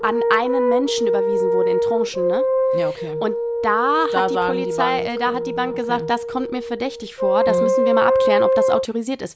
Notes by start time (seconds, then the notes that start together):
0.00 A#4
0.41 B4
0.85 A#4
2.13 C5
2.97 A#4
7.18 C5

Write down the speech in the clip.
an einen Menschen überwiesen wurde in Tranchen, ne? Ja, okay. Und da, Da hat die sagen die Polizei, Bank, äh, da hat die Bank okay. gesagt, das kommt mir verdächtig vor, das müssen wir mal abklären, ob das autorisiert ist,